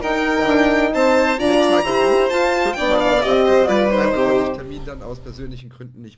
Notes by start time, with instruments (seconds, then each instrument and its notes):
0.00 bassoon D#4, horn D#4, violin A#4 G5
0.45 bassoon D4
0.93 bassoon C4, violin C5 A5
1.38 bassoon D4, horn F4, violin D5 A#5
1.83 bassoon E4, horn G4, violin C5
2.29 horn F4, bassoon F4, violin A5
2.73 bassoon B3, horn D4, violin D5 G5
2.99 violin F5
3.21 bassoon C4, horn G4, violin D#5
3.46 violin C5
3.67 bassoon G3, horn F4, violin B4 D5
3.88 horn D#4, violin C5
4.12 bassoon C3, violin G4